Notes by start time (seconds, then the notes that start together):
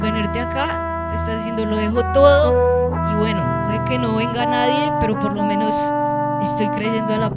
0.00 E4
1.94 F#4
2.42 B3
2.94 E4
4.38 D4
5.13 C#4
5.36 D4
6.82 E4